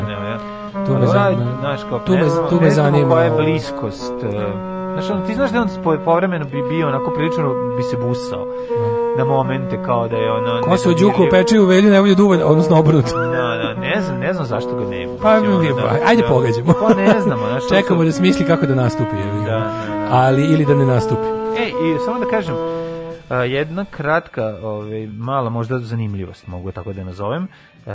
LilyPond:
\new Staff \with { instrumentName = "bassoon" } { \time 4/4 \tempo 4 = 83 gis4 g4 gis4 e8 fis8 | e8 dis8 cis8 b,8 fis2~ | fis4 b2. | ais4 fis4 b4. ais8 |
gis4 dis4 e4 fis4 | b,4 b4 ais4 b4~ | b4 cis'4 dis'4 e'8 dis'8 | cis'8 b8 a4 b4 e4 | }